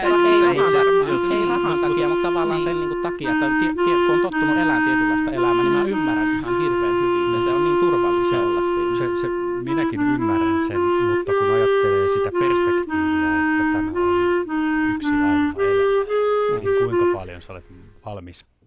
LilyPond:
\new Staff \with { instrumentName = "clarinet" } { \time 4/4 \tempo 4 = 112 f'4 g'4 f'2~ | f'2 dis'4 f'4 | dis'2 f'4 dis'4 | f'1~ |
f'2 e'8 d'8 e'4 | f'4 g'2 f'4 | dis'2 f'4 dis'4 | d'4 g'4 gis'4 g'8 f'8 | }